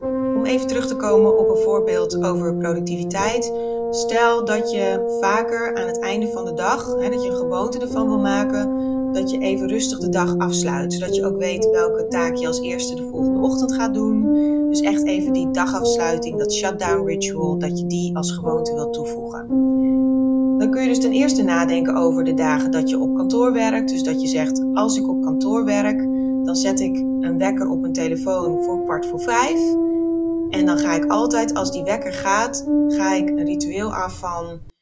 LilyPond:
\new Staff \with { instrumentName = "tuba" } { \time 4/4 \tempo 4 = 57 c'4 a4 f4 ais4~ | ais2~ ais8 b4 c'8~ | c'4. f4 g8 a8 b8~ | b8 c'4 d'4 c'8 ais8 gis8 |
g8 f4 ais4 c'4.~ | c'1~ | c'2. f'4 | e'4 d'4 cis'4 d'4 | }